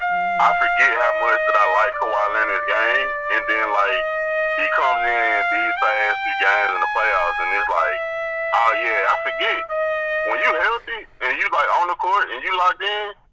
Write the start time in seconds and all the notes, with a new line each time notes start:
0.00 F5
0.95 D#5
1.92 D5
3.85 D#5
4.81 F5
5.76 G5
6.73 G#5
7.75 E5
9.68 D#5